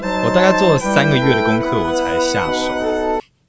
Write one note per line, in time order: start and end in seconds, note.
0.00 0.82 F#3
0.00 0.80 D#4
0.00 0.80 C5
0.00 0.80 A5
0.80 1.19 G3
0.80 2.41 E4
0.80 2.80 B4
0.80 1.60 G5
1.19 1.59 A3
1.61 2.41 B3
1.61 3.20 F#5
2.41 3.20 B2
2.41 3.20 D#4
2.82 3.20 A4